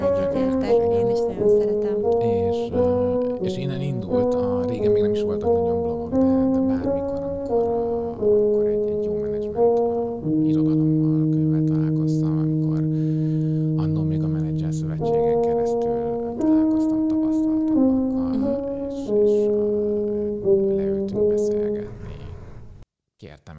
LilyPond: \new Staff \with { instrumentName = "tuba" } { \time 4/4 \tempo 4 = 88 cis'8 c'8 ais4 gis4 ais4 | b4 fis4 b4 gis4 | ais4 c'4 cis'4 ais4 | gis2 ais4 dis4~ |
dis1~ | dis2 ais2 | dis'2 c'4 cis'4 | gis2 g4 gis4 | }